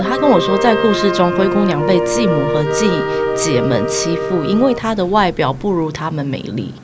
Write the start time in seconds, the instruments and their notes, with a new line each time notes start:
0.00 bassoon C4, clarinet G4, oboe C5, flute D#5
0.45 bassoon A#3
0.88 bassoon G#3, clarinet F4
1.33 bassoon F3
1.76 bassoon A#3, oboe A#4, flute D5
2.62 bassoon D#3, clarinet G4, flute D#5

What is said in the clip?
他跟我说，在故事中，灰姑娘被继母和继姐们欺负，因为她的外表不如她们美丽。